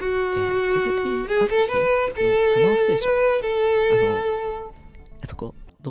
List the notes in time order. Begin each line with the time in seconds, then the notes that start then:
0.00 F#4
1.27 G#4
1.50 A4
1.68 B4
2.16 A4
3.01 B4
3.41 A4